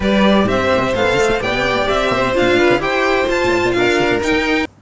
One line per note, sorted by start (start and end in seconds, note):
0.00 0.46 G3
0.00 0.94 G4
0.00 0.47 B4
0.00 0.48 D5
0.46 0.93 C4
0.46 1.42 C5
0.46 0.94 E5
0.94 1.17 B3
0.94 1.39 A4
0.94 1.41 F5
1.17 1.40 A3
1.39 1.87 B3
1.39 2.33 G4
1.39 2.12 D5
1.39 1.88 G5
1.88 2.35 C4
1.88 2.34 E5
2.12 2.57 C5
2.33 2.78 D4
2.33 2.79 F4
2.33 2.81 F5
2.57 2.81 B4
2.78 3.25 E4
2.78 3.26 G4
2.78 3.76 C5
2.78 3.28 G5
3.27 4.21 F4
3.27 3.74 F4
3.27 3.71 A5
3.71 4.21 D4
3.71 4.65 A#4
3.71 4.18 F5
4.22 4.65 D#4
4.22 4.65 G5